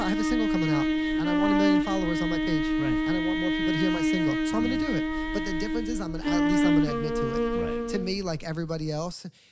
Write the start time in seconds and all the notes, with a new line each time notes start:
0.00 D#4
1.24 D4
1.84 D#4
6.24 D4
6.87 A#3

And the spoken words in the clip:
I have a single coming out and I want a million followers on my page. Right. And I want more people to hear my single. So I'm going to do it. But the difference is I'm going to, at least I'm going to admit to it. Right. To me, like everybody else,